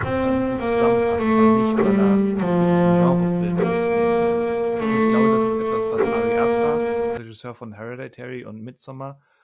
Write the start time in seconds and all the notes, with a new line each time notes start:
0.03 C4
0.59 A#3
1.18 A3
1.82 G3
2.39 F3
3.62 A#3
4.80 A3
6.03 A#3